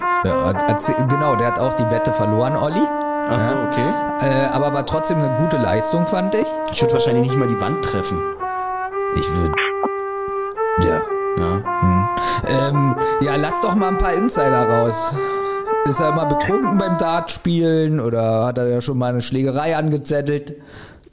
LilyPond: \new Staff \with { instrumentName = "trombone" } { \time 4/4 \tempo 4 = 111 f'8 c'8 d'8 dis'8 f'4 dis'4~ | dis'4 d'2.~ | d'4 dis'2.~ | dis'8 ais4 g'2 fis'8~ |
fis'8 g'2. a'8~ | a'8 g'4 f'4. e'8 f'8 | a'8 g'8 f'8 g'4 a'4 e'8 | g'4 a'8 f'8 d'8 g'16 f'16 e'4 | }